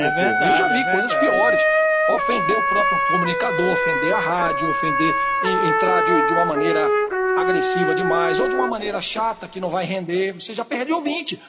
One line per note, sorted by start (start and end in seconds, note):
0.00 1.09 F#5
1.09 2.17 D#5
2.17 3.24 C#5
3.24 4.33 B4
4.38 5.44 C#5
5.44 6.53 A4
6.55 7.09 G#4
7.11 8.75 F#4